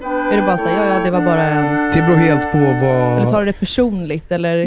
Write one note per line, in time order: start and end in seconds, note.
0.00 0.55 B3
0.00 0.55 D4
0.00 0.56 B4
0.00 1.12 G5
0.55 1.08 A3
0.55 1.09 E4
0.55 1.12 C#5
1.08 3.30 D4
1.08 3.31 D4
1.08 3.35 A4
1.08 3.34 F#5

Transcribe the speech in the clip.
Är det bara så här, ja ja, det var bara en... Det beror helt på vad... Eller tar du det personligt? Eller?